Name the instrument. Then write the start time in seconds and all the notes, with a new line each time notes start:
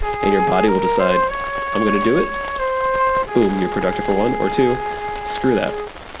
flute
0.02 G#4
0.67 A#4
0.98 C5
1.29 C#5
2.59 C5
3.26 G#4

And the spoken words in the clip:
and your body will decide, I'm gonna do it. Boom, you're productive for one. Or two, screw that.